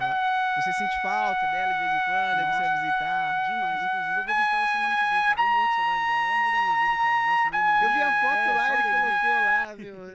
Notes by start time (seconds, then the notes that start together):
0.00 F#5
4.27 G#5
5.37 A#5
7.51 G#5